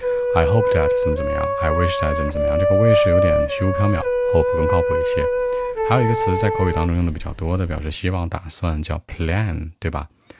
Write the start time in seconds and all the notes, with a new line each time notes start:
0.00 B4
1.15 C#5
2.33 D5
3.47 C#5
4.02 B4
5.75 A4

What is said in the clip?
？I hope that 怎么怎么样，I wish that 怎么怎么样，这个 wish 有点虚无缥缈，hope 更靠谱一些。还有一个词在口语当中用的比较多的，表示希望、打算，叫 plan，对吧